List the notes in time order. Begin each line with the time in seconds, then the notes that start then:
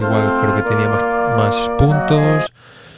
0.00 A3 C4 F4 C5
0.62 A#3 D5
1.87 F#3 F#4 D#5
2.16 F3 G#4